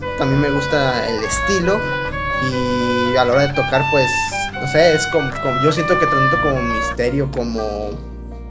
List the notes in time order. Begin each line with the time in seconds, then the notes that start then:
0.01 B4
1.22 C#5
1.62 B4
2.11 C#5
2.51 B4
3.31 F#5
3.53 G5
3.72 A5
4.31 G5
4.52 F#5
5.34 E5
5.75 D5
6.54 C#5